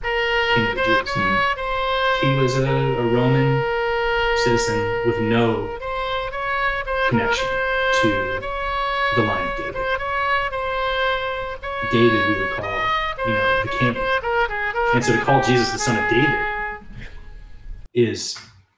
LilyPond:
\new Staff \with { instrumentName = "oboe" } { \time 4/4 \tempo 4 = 114 ais'4. c''8 cis''4 c''4~ | c''4 ais'2.~ | ais'2. c''4 | cis''4 c''8 ais'8 c''2 |
cis''2~ cis''8 c''8 cis''4 | c''2 cis''2 | dis''4 c''4 cis''8 c''8 ais'8 gis'8 | ais'8 gis'8 g'4 gis'2 | }